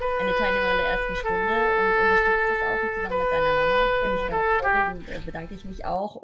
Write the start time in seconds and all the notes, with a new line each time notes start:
0.00 B4
1.23 A4
3.10 B4
4.31 A4
4.62 G4